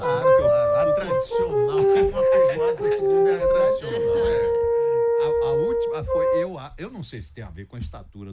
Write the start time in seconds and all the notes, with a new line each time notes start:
0.01 B4
0.21 C5
0.41 D5
1.07 C5
1.30 A#4
1.50 G#4
1.70 G4
2.13 C5
2.55 A#4
2.79 G#4
2.97 G4
3.38 C5
3.83 A#4
6.06 C5